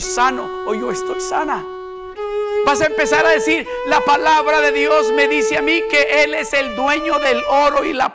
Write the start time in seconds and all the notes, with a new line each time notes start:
0.02 F#4
2.15 G#4
2.88 A4
3.64 B4
4.34 A4
6.51 D5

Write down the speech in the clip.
sano o yo estoy sana. Vas a empezar a decir, la palabra de Dios me dice a mí que Él es el dueño del oro y la